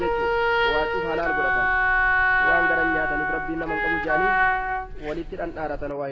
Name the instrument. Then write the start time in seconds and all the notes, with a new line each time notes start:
oboe
0.00 A#4
1.23 F#4
3.66 G#4
4.07 F#4